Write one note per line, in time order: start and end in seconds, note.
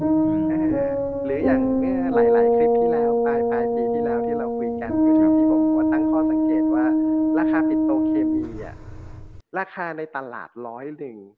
0.00 0.70 D#4
0.70 1.40 C#4
1.42 2.11 C4
2.11 4.89 A#3
4.89 8.38 D#4